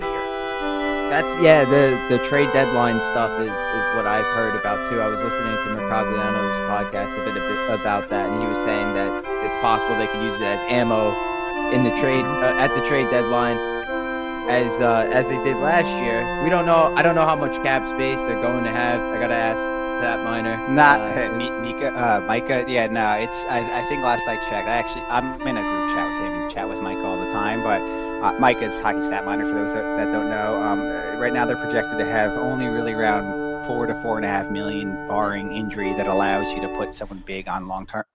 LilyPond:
<<
  \new Staff \with { instrumentName = "oboe" } { \time 4/4 \tempo 4 = 52 e''2 fis''4 g''8 fis''8 | e''4 d''4 e''4 f''4 | g''4 a''2 g''4~ | g''4 a''2 g''4~ |
g''1 | a''2 ais''4 a''4~ | a''8 g''8 fis''2.~ | fis''2. a''4 | }
  \new Staff \with { instrumentName = "oboe" } { \time 4/4 b'4 c''2 d''4~ | d''8 c''8 b'4 c''4 b'4 | c''2 d''2 | c''1~ |
c''1~ | c''2 d''4 a'4~ | a'1~ | a'1 | }
  \new Staff \with { instrumentName = "saxophone" } { \time 4/4 g'2 a'4 g'4~ | g'2. f'4 | g'4 f'2. | e'4 f'2 e'4~ |
e'1 | f'2. e'4~ | e'4 d'2.~ | d'2. fis'4 | }
  \new Staff \with { instrumentName = "bassoon" } { \time 4/4 e'8 d'8 c'4 b8 a8 b4 | c'4 g4 c'4 d'4 | e'4 f'8 e'8 d'8 c'8 ais4 | c'8 ais8 a8 g8 f4 c'4~ |
c'1 | f'4 e'4 d'4 cis'4~ | cis'4 d'2 d4~ | d2. d'4 | }
>>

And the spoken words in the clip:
year. That's yeah, the the trade deadline stuff is is what I've heard about too. I was listening to Mercogliano's podcast a bit, a bit about that, and he was saying that it's possible they could use it as ammo in the trade mm-hmm. uh, at the trade deadline as uh as they did last year. We don't know. I don't know how much cap space they're going to have. I got to ask that minor. Not uh, Mika, uh, Micah. Yeah, no, it's. I, I, think last I checked, I actually I'm in a group chat with him and chat with Micah all the time. But uh, Micah's hockey stat minor for those that, that don't know. Um, uh, right now they're projected to have only really around four to four and a half million, barring injury, that allows you to put someone big on long term